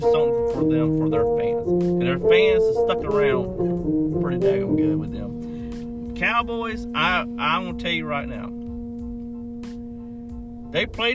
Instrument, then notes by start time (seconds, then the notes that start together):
tuba
0.01 A#3
0.57 D#3
1.11 A#3
1.65 F3
2.23 A3
2.75 A#3
3.07 G#3
3.30 F#3
3.58 F3
3.83 D#3
4.14 F3
4.39 G3
4.68 D#3
4.95 A#3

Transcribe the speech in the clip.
something for them for their fans. Cause their fans is stuck around pretty daggone good with them. Cowboys, I I'm gonna tell you right now. They play